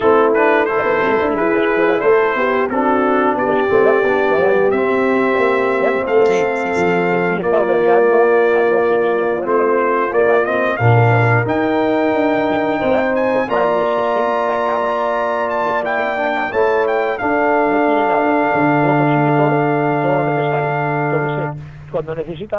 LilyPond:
<<
  \new Staff \with { instrumentName = "trumpet" } { \time 4/4 \tempo 4 = 89 a'8 b'8 c''4 b'4 c''4 | a'4 d''2 e''4~ | e''4 f''2 d''4~ | d''2 c''4 d''8 dis''8 |
f''4 g''2~ g''8 gis''8 | ais''2. a''8 g''8~ | g''8 a''8 g''8 f''2~ f''8~ | f''1 | }
  \new Staff \with { instrumentName = "horn" } { \time 4/4 e'4 a'4 gis'4 a'8 g'8 | fis'4 g'2.~ | g'4 a'2 f'4~ | f'1 |
ais'2. c''4 | d''1~ | d''8 cis''4 a'2~ a'8~ | a'1 | }
  \new Staff \with { instrumentName = "trombone" } { \time 4/4 c'8 d'8 e'2. | d'4. c'8 d'8 b8 c'4~ | c'2. ais4~ | ais2 c'4 ais8 c'8 |
d'4 dis'2. | f'2.~ f'8 e'8 | d'8 e'4 d'2~ d'8~ | d'1 | }
  \new Staff \with { instrumentName = "tuba" } { \time 4/4 a4~ a16 b16 c'16 d'16 e'4 a8 b8 | c'4 b8 a8 b8 g8 c'4 | ais4 a4 f4 ais4~ | ais2 a4 ais4 |
ais,4 dis'4 d'4 c'4 | ais1~ | ais8 a4 d'2 d8~ | d1 | }
>>